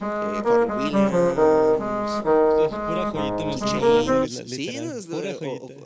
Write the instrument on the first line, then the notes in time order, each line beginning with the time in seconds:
bassoon
0.01 G#3
0.44 A#3
0.68 G#3
0.92 G3
1.11 F3
1.35 D#3
1.78 G#3
2.24 D#3
2.70 G#3
3.12 G#2
3.60 G#3
3.80 A#3
4.06 C4